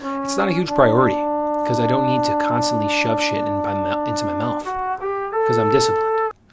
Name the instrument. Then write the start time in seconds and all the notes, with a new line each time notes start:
trombone
0.00 C#4
0.66 D4
4.65 F#4
5.01 G4
5.32 A4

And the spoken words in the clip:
It's not a huge priority because I don't need to constantly shove shit in my, into my mouth because I'm disciplined.